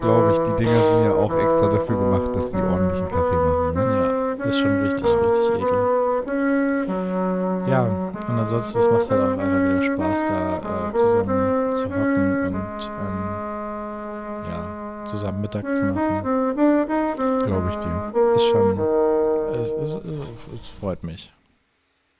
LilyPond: \new Staff \with { instrumentName = "bassoon" } { \time 4/4 \tempo 4 = 96 e4 dis4 e4 b,4 | fis4 b4 c'4 cis'4 | ais4 b4 cis'4 fis4~ | fis4 gis4 ais8 c'8 cis'4 |
dis'4 gis8 ais8 c'4 cis'4 | gis1~ | gis4 cis'8 dis'8 c'8 d'8 dis'8 c'8 | gis4 ais4 dis2 | }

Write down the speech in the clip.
glaube ich. Die Dinger sind ja auch extra dafür gemacht, dass sie ordentlichen Kaffee machen, ne? Ja, ist schon richtig, Ja. richtig edel. Ja, und ansonsten, es macht halt auch einfach wieder Spaß, da äh, zusammen zu hocken und ähm, ja, zusammen Mittag zu machen. Glaube ich dir. Ist schon, es, es, es freut mich.